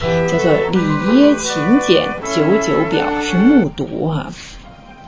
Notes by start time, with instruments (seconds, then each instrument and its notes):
0.00 double bass E3, trombone B3, violin G4, trumpet E5
0.36 double bass F#3, violin A4
0.71 double bass G3, trombone G4, trumpet B4, violin B4
1.12 double bass A3
1.44 double bass B3, trombone F#4, trumpet D5
2.20 double bass C#4, trombone E4, violin A4, trumpet E5
2.90 trombone D4, double bass D4, trumpet F#5
3.27 trombone C#4